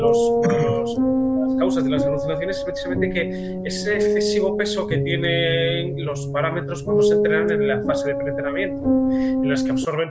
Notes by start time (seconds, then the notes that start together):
0.00 A#3
0.96 C4
1.96 C#4
2.95 F#3
3.93 G#3
4.90 C#3
6.86 G#3
7.84 C#4
8.84 C4